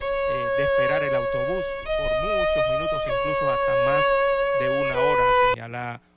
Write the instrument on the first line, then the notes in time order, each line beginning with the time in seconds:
violin
0.00 C#5
1.85 D#5
3.09 C#5
4.94 B4